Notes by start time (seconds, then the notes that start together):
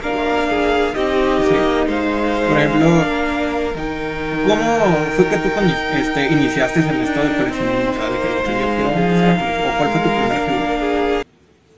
0.00 A#3 D4 A#4 F5
0.49 G#4
0.94 C4 D#4 G4 D#5
1.41 A#3
1.87 G#3 C5 F5
2.79 A#3 D4 A#4
3.74 D#3 D#4 G5
5.63 D#4
7.04 D4
7.49 C4 C5
7.97 A#3
8.44 G#3 F5
8.93 F3 G#4
9.38 A#3 A#4
9.84 G#3
10.30 A#3 D4
10.79 G#4